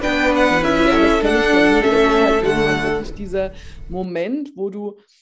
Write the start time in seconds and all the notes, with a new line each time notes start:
0.00 B3 D4 B4 G5
0.35 F#5
0.61 C#4 E4 E5
0.91 A4
1.21 D4 F#5
1.80 A3 C#4 E5
2.42 D3 A3 F#5